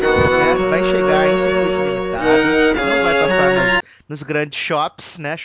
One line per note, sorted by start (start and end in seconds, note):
0.00 0.27 D#3
0.00 0.56 B3
0.00 2.20 F#4
0.00 0.55 F#5
0.29 0.56 E3
0.55 2.20 F#3
0.55 2.18 A#3
0.55 2.18 C#5
2.18 2.74 D#3
2.18 2.73 D#4
2.18 2.76 A#4
2.18 2.74 F#5
2.74 3.26 C#3
2.74 3.30 G#4
2.74 3.80 C#5
2.74 3.29 F5
3.26 3.80 F#3
3.26 3.55 F#4
3.26 3.80 A#5
3.55 3.80 F4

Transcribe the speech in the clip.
né? Vai chegar em circuito limitado, não vai passar nas, nos grandes shops, né?